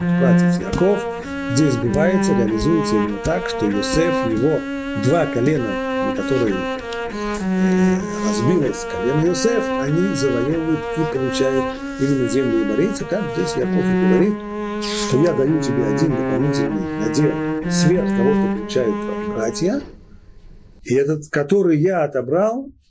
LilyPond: \new Staff \with { instrumentName = "cello" } { \time 4/4 \tempo 4 = 97 f4 ais4 cis'4 g4 | gis4 ais4 c'4 cis'4~ | cis'4 c'4 cis'8 c'8 ais8 gis8 | fis4 gis4 ais4 c'4 |
cis'4 ais4 c'4 cis'4~ | cis'4 ais4 fis4 gis4~ | gis4 cis4 c8 cis8 dis4~ | dis8 f8 g4 gis2 | }